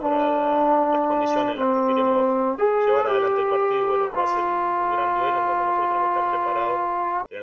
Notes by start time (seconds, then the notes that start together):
0.00 D4
1.55 C4
2.58 G#4
3.07 G4
4.15 F4